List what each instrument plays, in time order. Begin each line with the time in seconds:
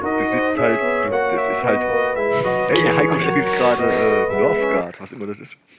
0.00 tuba D#4, trombone F#4, horn A#4, trumpet D#5
0.30 horn C5
0.55 tuba C#4, trombone G#4, horn C#5, trumpet E5
0.81 tuba B3
1.09 tuba A#3, trombone F#4, trumpet F#5
1.37 trumpet E5
1.61 tuba B3, horn B4, trumpet D#5
1.89 tuba A#3
2.15 tuba G#3, trombone E4, trumpet E5
2.43 tuba F#3, trombone F#4, trumpet D#5
2.70 tuba E3, trombone G#4, trumpet C#5
3.22 tuba F#3, trombone F#4, horn A#4
3.77 tuba B3, horn B4, trumpet D#5
4.03 tuba A3
4.29 tuba G#3, trombone B3, trumpet E5
4.58 trombone C#4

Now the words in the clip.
du sitzt halt, du, das ist halt. Hey, Heiko spielt gerade äh, Northgard, was immer das ist.